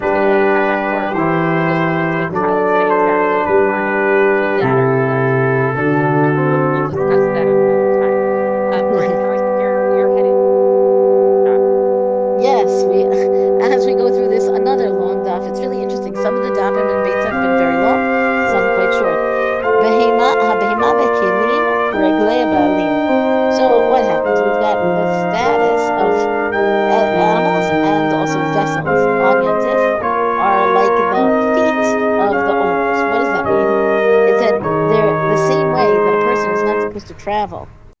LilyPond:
<<
  \new Staff \with { instrumentName = "trumpet" } { \time 4/4 \tempo 4 = 52 b'4 c''4 d''8 c''8 b'4 | a'2 g'2~ | g'8. d''2.~ d''16~ | d''2~ d''8 dis''8 f''4~ |
f''8 dis''8 f''4 d''4 g''4~ | g''4 f''2 g''4~ | g''4 f''8 dis''8 cis''4 dis''4 | f''4 dis''4 cis''4 c''4 | }
  \new Staff \with { instrumentName = "horn" } { \time 4/4 g'2 a'4 g'4~ | g'4 fis'4 g'2~ | g'1~ | g'2 b'4 c''4~ |
c''2 ais'2 | c''2 ais'2~ | ais'4 c''4 ais'4. gis'8~ | gis'4 ais'4 gis'8 g'8 gis'4 | }
  \new Staff \with { instrumentName = "trombone" } { \time 4/4 d'4 e'4 d'2 | e'4 d'8 c'8 b2~ | b1~ | b2 g'2~ |
g'4 f'2 dis'4~ | dis'2 d'4 dis'4~ | dis'8 cis'8 c'4 f'4 dis'4 | cis'4. ais8 dis'2 | }
  \new Staff \with { instrumentName = "tuba" } { \time 4/4 g4 e4 fis4 g4 | c4 d4 g2~ | g1~ | g2. c'4 |
ais4 a4 ais4 dis'8 d'8 | c'8 ais8 gis8 f8 ais8 gis8 g8 f8 | dis4 gis4 ais4 c'4 | cis'4 g4 dis4 gis4 | }
>>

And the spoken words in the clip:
today how that works because when we take challah today, exactly, we burn it. So that are you allowed to do modern day? But we'll we'll discuss that at another time. Um, all right, now I think you're you're heading. Yes, we as we go through this another long daf. It's really interesting. Some of the dafim and Beitza have been very long, some quite short. Behema habehema vekelim baalim. So what happens? We've got the status of animals and also vessels on Yontif are like the feet of the owners. What does that mean? It's that they're the same way that a person is not supposed to travel